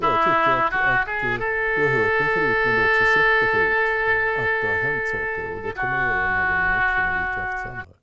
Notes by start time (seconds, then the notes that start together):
0.01 E4
0.70 F#4
1.06 G#4
1.39 A4
5.75 F#4